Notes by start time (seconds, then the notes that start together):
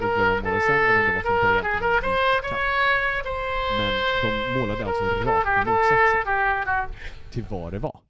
0.00 A#4
0.44 A4
1.24 A#4
1.62 G#4
1.81 A#4
2.02 C5
2.42 C#5
3.24 C5
4.85 A#4
5.26 A4
5.44 G4
5.65 A4
6.25 G4
6.66 F#4